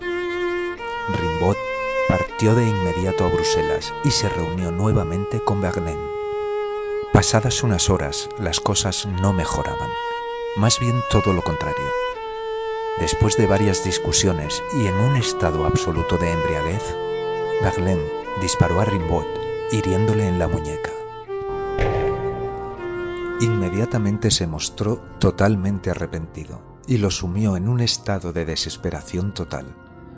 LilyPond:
\new Staff \with { instrumentName = "violin" } { \time 4/4 \tempo 4 = 79 f'4 ais'4 c''4 ais'4 | a'4 ais'4 gis'2~ | gis'1 | ais'2 cis''4 b'4 |
a'2. b'4 | fis'4 b'4 a'2 | b'4 a'2. | g'2 f'2 | }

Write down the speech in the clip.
Rimbaud partió de inmediato a Bruselas y se reunió nuevamente con Verlaine. Pasadas unas horas, las cosas no mejoraban, más bien todo lo contrario. Después de varias discusiones y en un estado absoluto de embriaguez, Verlaine disparó a Rimbaud, hiriéndole en la muñeca. Inmediatamente se mostró totalmente arrepentido y lo sumió en un estado de desesperación total.